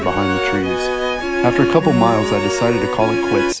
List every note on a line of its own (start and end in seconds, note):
0.00 0.62 A#3
0.00 1.18 F#4
0.00 0.59 C#5
0.00 0.64 F#5
0.62 1.20 B3
0.62 1.20 D#5
0.62 1.81 G#5
1.20 1.79 C#4
1.20 1.79 F4
1.20 3.26 C#5
1.79 2.09 F#3
1.79 2.97 F#4
1.79 2.99 A#5
2.09 2.38 G#3
2.38 2.67 A#3
2.69 2.98 B3
2.97 3.52 C#4
2.97 3.52 F4
2.97 3.52 G#5
3.27 3.52 B4